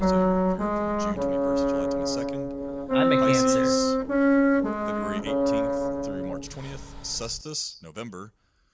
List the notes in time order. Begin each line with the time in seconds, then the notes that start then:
0.00 F#3
0.57 G#3
1.14 C#3
2.88 C4
4.08 C#4
4.63 G#3
5.25 C#3